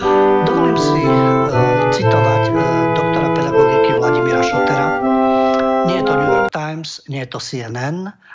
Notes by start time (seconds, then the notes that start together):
0.00 G3 B3 D4 G4
0.50 E3 E4
0.76 D3
1.00 C3 C4 A4
1.50 B2 D4 F#4 B4
1.74 G#4
1.99 A2 E4 A4 C5
2.49 E3 G#4 B4
3.49 A3 A4 C5
3.98 D4 F4 F5
4.28 C4
4.48 B3 D4 G4
5.00 C4 E5
5.97 G#3 G#4 F5
6.25 G3 A#4